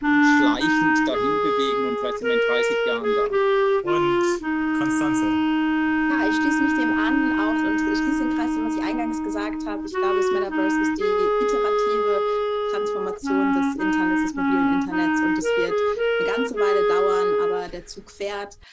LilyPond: \new Staff \with { instrumentName = "clarinet" } { \time 4/4 \tempo 4 = 109 d'4 dis'4 gis'2 | ais'4. gis'8 g'4 f'4 | dis'1~ | dis'1~ |
dis'2 fis'4 dis'4 | gis'1 | cis'4 dis'4 cis'4 dis'4 | ais'8 gis'8 ais'4 gis'2 | }